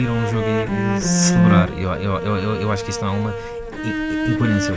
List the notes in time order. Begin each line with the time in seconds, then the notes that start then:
0.00 A#3
0.33 A3
0.67 G3
1.03 F3
1.67 A#3
3.76 D#4
4.39 D4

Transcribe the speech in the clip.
ir a um jogo e, e celebrar. Eu, eu, eu, eu- acho que isso não é uma in- incoerência.